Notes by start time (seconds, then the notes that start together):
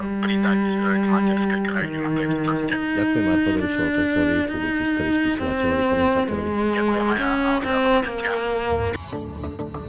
0.00 G3
1.80 D#3
2.69 D#4
3.59 D4
4.48 D#4
5.38 C4
6.27 G#3
7.17 C#4
7.64 C4
8.04 A#3